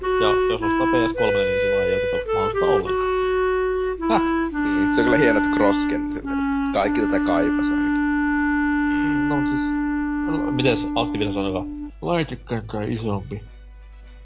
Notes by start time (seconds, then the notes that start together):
0.01 F#4
0.58 E4
1.14 B4
2.25 A4
2.53 G4
2.84 F#4
3.97 E4
4.51 D4
6.21 C#4
6.81 D4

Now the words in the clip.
Ja jos ostaa PS3, niin silloin ei oteta mahdollista ollenkaan. Häh? Niin, se on kyllä hieno, että Crossken silleen, että kaikki tätä kaipas ainakin. Mm. No siis, mites Activision sanoo, laitekänkä isompi.